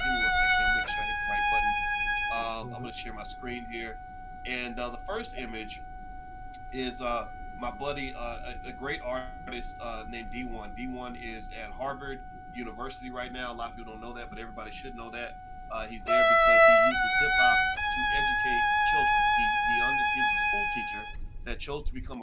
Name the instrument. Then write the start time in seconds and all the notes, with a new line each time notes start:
violin
0.00 F#5
0.87 G#5
2.54 F#5
16.07 E5
16.91 F#5
17.76 G#5